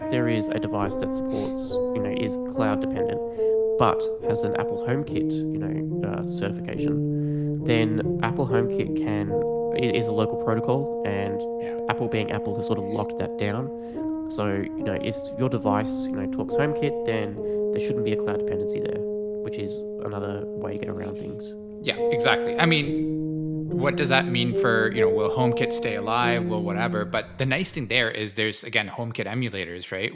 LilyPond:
\new Staff \with { instrumentName = "tuba" } { \time 4/4 \tempo 4 = 71 dis'4 c'4 b4 c'8 ais8 | a4 ais4 dis4 f4 | d4 dis8 f8 g8 dis8 ais4~ | ais1~ |
ais8 dis'4 cis'4 c'4 ais8~ | ais8 gis2.~ gis8~ | gis2 ais4 dis4 | f4 g8 a8 ais4 f4 | }